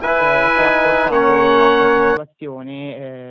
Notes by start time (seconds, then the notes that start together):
0.00 E4 B4 G#5
0.56 D#4
1.09 A#3 C#4 C#5 F#5